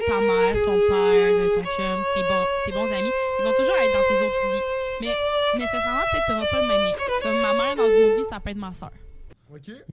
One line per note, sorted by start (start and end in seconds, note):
0.00 0.53 A#4
0.53 1.62 G#4
1.64 2.70 C#5
2.70 5.02 C5
5.05 5.59 D5
5.59 6.40 E5
6.40 6.95 D5
6.98 7.08 C#5
7.08 7.21 B4
7.21 7.75 C#5
7.76 8.30 A4